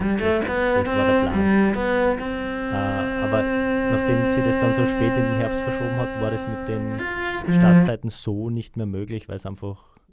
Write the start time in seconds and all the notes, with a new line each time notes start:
0.00 G3
0.19 A3
0.47 B3
0.85 C4
1.33 G3
1.74 B3
2.19 C4
6.99 F4
7.47 F3